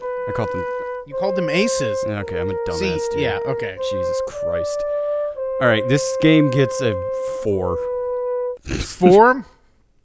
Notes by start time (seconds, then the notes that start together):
0.00 B4
1.10 C5
2.19 A#4
3.75 C5
4.31 D5
5.36 C5
7.51 B4